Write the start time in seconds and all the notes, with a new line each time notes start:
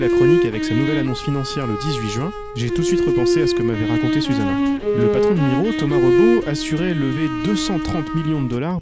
0.00 F4
0.54 D#4
1.06 G#4
2.68 F4
3.72 D#4
4.24 C#4
4.82 G#3
5.36 C#4
5.64 D#4
5.89 F4
6.41 D#4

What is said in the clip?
la chronique avec sa nouvelle annonce financière le 18 juin, j'ai tout de suite repensé à ce que m'avait raconté Susanna. Le patron de Miro, Thomas Rebaud, assurait lever 230 millions de dollars